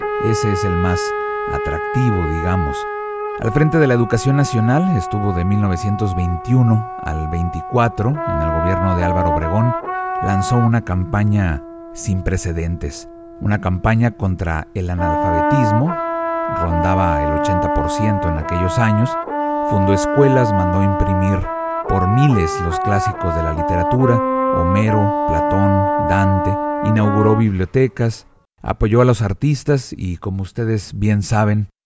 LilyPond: \new Staff \with { instrumentName = "trombone" } { \time 4/4 \tempo 4 = 70 gis'1 | fis'1~ | fis'4. e'4 d'8 e'8 fis'8~ | fis'8 e'2.~ e'8~ |
e'4. d'4 e'4 d'8~ | d'4. e'4 d'4.~ | d'4 e'8 fis'8 g'8 fis'8 e'8 d'8 | c'4 d'2~ d'8 cis'8 | }